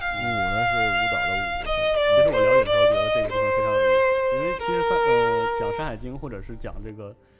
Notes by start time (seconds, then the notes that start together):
0.00 F5
1.65 D#5
1.96 D5
2.32 C5
2.65 D5
2.93 D#5
3.29 C5
4.59 A#4